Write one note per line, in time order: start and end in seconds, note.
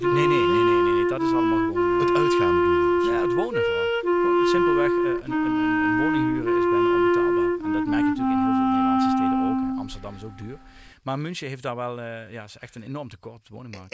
0.00 1.15 F4
1.15 1.72 E4
1.72 3.47 F4
3.50 4.03 A#4
4.03 5.20 F4
5.27 6.42 D#4
6.42 7.58 F4
7.58 7.85 D#4
7.85 8.14 D4
8.14 9.88 C4